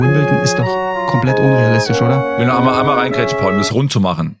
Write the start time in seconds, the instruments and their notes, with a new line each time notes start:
0.00 tuba F3, trombone G#4, horn C#5, trumpet G#5
0.62 tuba F#3, trombone F#4, trumpet A#5
0.95 trombone F4
1.24 tuba G#3, trombone D#4, horn C5, trumpet G#5
1.85 tuba A#3, trombone C#4, horn C#5, trumpet F#5
2.49 tuba C4, trombone D#4, horn G#4
3.08 tuba C#4, trombone C#4, trumpet E5